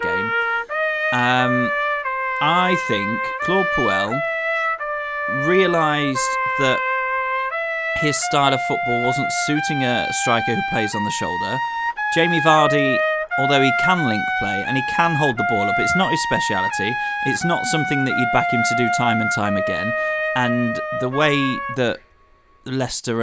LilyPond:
\new Staff \with { instrumentName = "trumpet" } { \time 4/4 \tempo 4 = 88 ais'4 dis''4 d''4 c''4~ | c''4 d''4 e''4 d''4~ | d''4 c''2 e''4 | f''2 g''2 |
ais''4. gis''4 dis''4 f''8~ | f''8 fis''4 gis''4 f''4 ais''8~ | ais''8 gis''4 fis''4 f''4.~ | f''8 dis''2~ dis''8 cis''4 | }